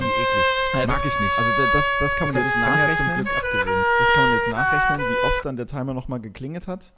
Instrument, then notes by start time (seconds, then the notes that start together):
oboe
0.00 C5
0.89 C#5
2.33 G#4
3.25 C#5
3.42 B4
3.65 A#4
4.55 F#4
4.98 B4